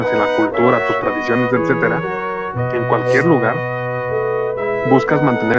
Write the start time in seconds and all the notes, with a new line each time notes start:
0.00 B3 D#4 B4 F#5
0.50 A#3 C#4 C#5 E5
0.76 F#4
1.01 B3 B4 D#5
1.52 E3 G#4 C#5
2.01 F#3 F#4 A#4
2.54 B2 B4 D#5
4.09 A3
4.55 G#3 E4 E5
4.84 A3
5.07 B3 D#4 F#5
5.32 A4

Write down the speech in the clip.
hacia la cultura, tus tradiciones, etcétera, en cualquier lugar, buscas mantener